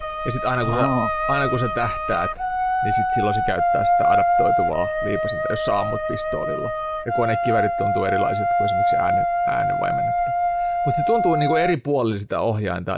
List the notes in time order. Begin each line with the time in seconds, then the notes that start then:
0.00 D#5
2.36 F#5
3.55 F5
4.71 D#5
7.04 F5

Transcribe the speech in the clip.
Ja sitten aina, kun sä, aina kun sä tähtäät, niin sitten silloin se käyttää sitä adaptoituvaa liipasinta, jos sä ammut pistoolilla. Ja konekivärit tuntuu erilaisilta kuin esimerkiksi äänen, äänen vaimennettu. Mutta se tuntuu niin kuin eri puolilla sitä ohjainta.